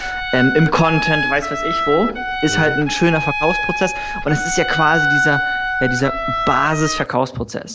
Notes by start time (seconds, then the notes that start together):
0.00 F#5
0.72 G#5
1.41 E5
2.14 F#5
2.85 G#5
4.27 F#5
6.02 E5
6.69 D#5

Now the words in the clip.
Ähm, im Content, weiß was ich wo, ist halt ein schöner Verkaufsprozess. Und es ist ja quasi dieser, ja, dieser Basisverkaufsprozess.